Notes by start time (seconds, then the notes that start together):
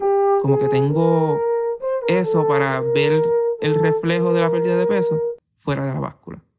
0.00 G4
0.44 G#4
0.90 A#4
1.80 C5
2.02 A#4
2.23 A4
2.70 A#4
3.58 A4
4.03 A#4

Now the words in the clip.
Como que tengo eso para ver el reflejo de la pérdida de peso fuera de la báscula.